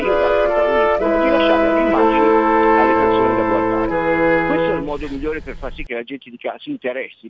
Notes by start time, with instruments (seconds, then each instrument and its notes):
0.00 bassoon F4, clarinet G#4, oboe B4, flute D5
0.49 oboe A4, clarinet A4
0.99 bassoon G#3, clarinet E4, oboe B4, flute E5
1.93 bassoon A3, oboe A4, flute C5
2.93 bassoon A2
3.89 bassoon E3, oboe G#4, flute B4